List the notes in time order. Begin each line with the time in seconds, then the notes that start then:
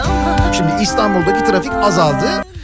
0.00 G3 D4 B4
0.07 G5
0.43 F5
0.82 C4 D#4 G4 G5
1.23 A#3 D4
1.64 A3 C4 F4 F5
2.05 G3 G4 D#5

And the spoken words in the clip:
Şimdi İstanbul'daki trafik azaldı.